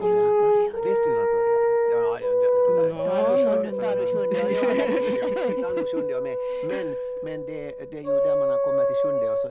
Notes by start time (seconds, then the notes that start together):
0.00 G#4
0.73 A#4
2.20 B4
2.96 C#5
3.69 B4
8.03 C#5